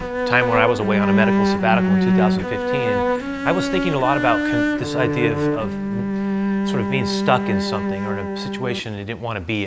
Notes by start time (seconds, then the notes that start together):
0.00 B3
0.83 G3
1.59 F#3
2.42 B3
3.20 C#4
4.01 D4
4.79 D3
5.60 G3